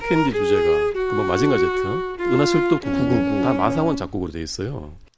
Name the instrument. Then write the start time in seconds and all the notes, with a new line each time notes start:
violin
0.00 A#4
0.32 G#4
0.94 F#4
2.18 F4
2.83 C#4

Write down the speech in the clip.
캔디 주제가 그뭐 마징가 제트, 은하철도 999, 999. 다 마상원 작곡으로 돼 있어요.